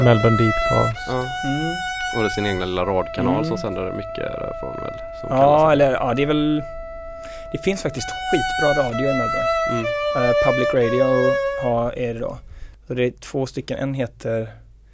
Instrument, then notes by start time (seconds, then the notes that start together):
violin
0.00 E5
0.94 F#5
2.80 E5
7.97 F#5
8.91 E5
9.83 D5
10.81 C#5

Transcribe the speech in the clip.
Melbourne Deepcast. Ja, Mm. Och det är sin egna lilla radkanal Mm. som sänder mycket därifrån väl? Som Ja, eller ja, det är väl Det finns faktiskt skitbra radio i Melbourne. Mm. Eh, Public Radio har, är det då. Så det är två stycken, en heter